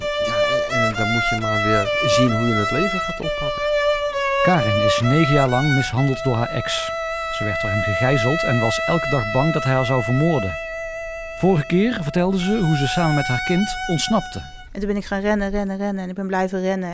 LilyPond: \new Staff \with { instrumentName = "violin" } { \time 4/4 \tempo 4 = 131 d''4. e''8 f''4 e''4 | d''4 e''2 d''4~ | d''4 cis''4 d''4 e''4 | fis''4 e''2.~ |
e''1~ | e''1~ | e''2. fis''4~ | fis''1 | }